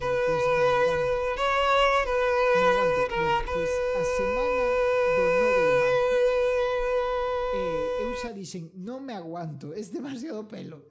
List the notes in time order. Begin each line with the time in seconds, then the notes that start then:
0.00 B4
1.36 C#5
2.05 B4
3.09 A#4
3.46 B4